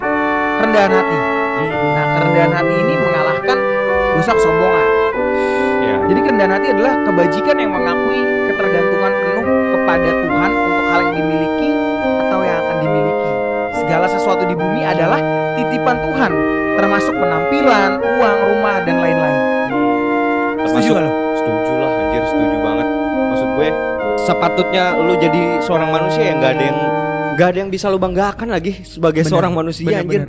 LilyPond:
<<
  \new Staff \with { instrumentName = "trumpet" } { \time 4/4 \tempo 4 = 70 d''4 e''4 f''4 e''4 | d''4 c''4 b'4 a'4~ | a'4 d''2 dis''4 | f''4 g''2 f''4~ |
f''4 g''2 dis''4 | f''4 g''4 gis''4 f''4 | g''1 | f''2 g''2 | }
  \new Staff \with { instrumentName = "horn" } { \time 4/4 a'2~ a'8 b'8 c''4 | b'4 a'4 g'2 | fis'4 g'4 b'4 c''4 | ais'2 c''2 |
ais'2.~ ais'8 c''8 | cis''2 c''4 ais'4~ | ais'2. c''4~ | c''4 ais'2. | }
  \new Staff \with { instrumentName = "trombone" } { \time 4/4 fis'4 cis'4 d'4 g'4~ | g'8 fis'8 e'4 d'2~ | d'2 g'2 | f'4 dis'2. |
d'4 dis'2 g'4 | gis'4 ais'4 dis'4 f'4 | dis'1~ | dis'4 d'4 dis'4 d'4 | }
  \new Staff \with { instrumentName = "tuba" } { \time 4/4 d'4 a4 d4 e8 fis8 | g4 a4 b8 c'8 d'4~ | d'4 b4 g4 c'4 | d'4 dis'8 d'8 c'8 ais8 gis4 |
ais4 dis2 dis'4 | cis'8 c'8 ais4 c'4 d'4 | dis'2 d'4 c'8 ais8 | gis4 ais4 dis2 | }
>>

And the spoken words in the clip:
kerendahan hati. Hmm, Nah, kerendahan hati ini mengalahkan dosa kesombongan. Ya, Jadi ya. kerendahan hati adalah kebajikan yang mengakui ketergantungan penuh kepada Tuhan untuk hal yang dimiliki atau yang akan dimiliki. Segala sesuatu di bumi adalah titipan Tuhan, termasuk penampilan, uang, rumah, dan lain-lain. Hmm. Setuju gak lo? Setuju lah, anjir setuju banget. Maksud gue sepatutnya lu jadi seorang manusia yang nggak ada yang nggak ada yang bisa lu banggakan lagi sebagai Bener, seorang manusia bener, anjir.